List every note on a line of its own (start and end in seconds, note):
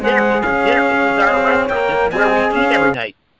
0.00 0.42 G#3
0.00 1.68 G#4
0.00 0.42 C5
0.00 0.42 F#5
0.42 1.27 C#4
0.42 2.10 C#5
0.42 1.68 F5
1.27 1.69 C4
1.68 2.11 A#3
1.68 2.11 A#4
1.68 2.10 G5
2.10 2.50 C4
2.10 2.94 G#4
2.10 2.52 D#5
2.10 2.52 G#5
2.50 2.92 C#4
2.50 2.72 C#5
2.50 2.94 F5
2.72 2.93 C5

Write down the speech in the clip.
dinner. This is dinner. This is our restaurant. This is where we eat every night.